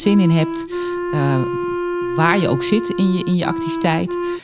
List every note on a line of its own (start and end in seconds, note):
0.00 0.67 E4
0.67 3.37 F4
3.38 4.04 E4
4.04 4.38 F4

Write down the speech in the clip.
zin in hebt. waar je ook zit in je, in je activiteit.